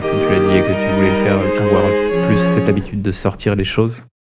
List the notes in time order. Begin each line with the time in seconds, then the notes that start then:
0.00 D#3 A#3 G4 D#5
0.71 G3 D#4 A#4
1.39 G#3 G#4 C5
2.08 F3 C#4 C#5